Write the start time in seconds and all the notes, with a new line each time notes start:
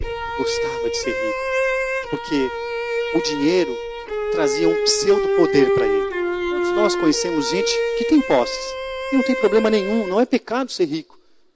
0.02 A#4
1.03 C5
2.03 A#4
4.09 G#4
5.10 G4
6.11 F4
7.12 A#4
8.16 C5